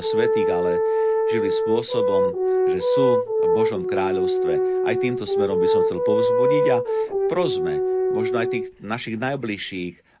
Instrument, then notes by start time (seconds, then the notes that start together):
horn
0.00 A4
1.88 B4
2.33 F#4
2.79 B4
3.26 A4
3.72 F#4
5.26 G4
5.48 A4
5.93 B4
6.85 A4
7.10 G4
7.32 F#4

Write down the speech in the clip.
svetých, ale žili spôsobom, že sú v Božom kráľovstve. Aj týmto smerom by som chcel povzbudiť a prosme možno aj tých našich najbližších,